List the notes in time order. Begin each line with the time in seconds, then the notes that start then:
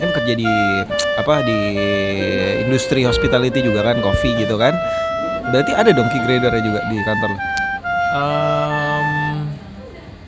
0.00 D5
0.43 F5
0.89 D5
1.30 D#5
1.74 D5
2.17 C5
3.02 A#4
3.50 C5
3.90 D5
4.58 E5
5.42 F5
6.95 A5
7.36 G5
7.82 F5
8.27 E5
8.69 A5